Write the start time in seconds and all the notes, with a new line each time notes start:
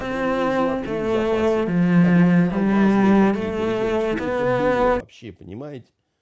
0.00 C4
0.86 A3
1.67 F3
2.51 G3
3.34 A3
4.19 B3